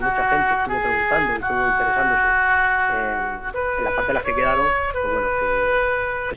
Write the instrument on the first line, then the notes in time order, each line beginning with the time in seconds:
oboe
0.00 F#4
0.68 G#4
1.41 F#4
3.54 B4
4.23 C#5
4.93 B4